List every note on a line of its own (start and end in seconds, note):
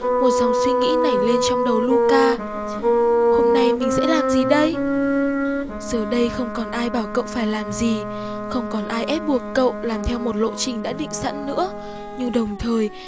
0.00 1.87 B3
1.87 2.35 A#3
2.37 2.81 G#3
2.81 3.76 A#3
3.79 4.71 C4
4.71 5.66 C#4
5.68 12.32 G#3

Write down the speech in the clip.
một dòng suy nghĩ nảy lên trong đầu Luca. Hôm nay mình sẽ làm gì đây? Giờ đây không còn ai bảo cậu phải làm gì, không còn ai ép buộc cậu làm theo một lộ trình đã định sẵn nữa. Nhưng đồng thời,